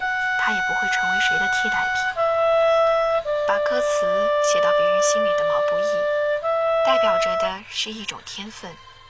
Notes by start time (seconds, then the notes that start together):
0.00 F#5
2.15 E5
3.24 D5
6.41 E5